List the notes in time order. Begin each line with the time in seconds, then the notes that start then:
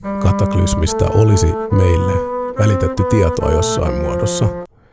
0.03 G3
0.85 A3
1.69 B3
2.55 C4
2.95 B3
3.39 A3
3.82 F3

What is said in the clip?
kataklysmista olisi meille välitetty tietoa jossain muodossa,